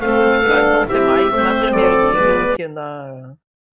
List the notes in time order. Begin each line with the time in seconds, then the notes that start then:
0.00 A3 C4 A4 F5
0.42 B3 D4
0.87 C4 E4 G4 E5
1.30 A3 C4 C5
1.71 F#3 A4 D5
2.14 G#3 B3 B4